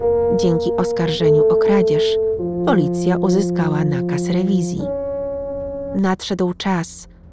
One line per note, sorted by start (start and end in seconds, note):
0.00 1.18 A#3
1.18 2.38 A3
2.38 4.78 F3
4.78 5.98 C#4